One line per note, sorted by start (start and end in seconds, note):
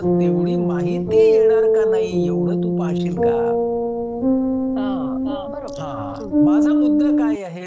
0.01 1.06 F3
1.07 2.11 A3
2.11 3.16 F3
3.16 4.21 A#3
4.21 5.26 C4
5.26 6.31 C#4
6.31 7.35 D4